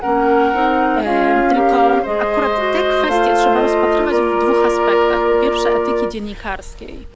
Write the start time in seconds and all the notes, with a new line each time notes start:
0.00 A#3 C#4 A#4 F#5
0.53 C4 D#4
1.03 C#4 F4 G#4 F5
1.54 G4 A#4
2.02 G#3 G#4 C5 D#5
2.57 F#4
3.07 A3 F4 F5
3.55 D#5
4.09 A#3 A#4 D5